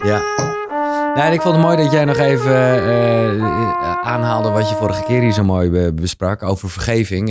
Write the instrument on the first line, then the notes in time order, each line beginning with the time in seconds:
trombone
0.00 G#4
0.69 D4
1.36 D#4
2.05 A#4
2.39 G#4
2.69 G4
3.41 F4
4.07 D#4